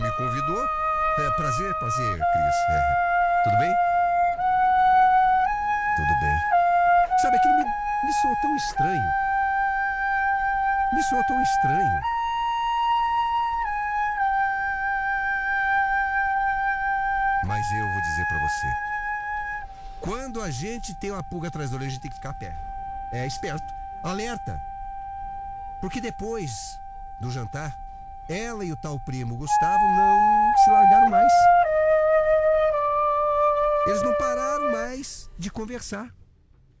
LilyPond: \new Staff \with { instrumentName = "flute" } { \time 4/4 \tempo 4 = 55 dis''2 f''2 | fis''4 gis''4 f''8 fis''8 gis''4 | g''2. ais''4~ | ais''8 gis''8 g''2. |
gis''2 g''2~ | g''1~ | g''2. gis''4 | g''8 f''8 dis''4 d''2 | }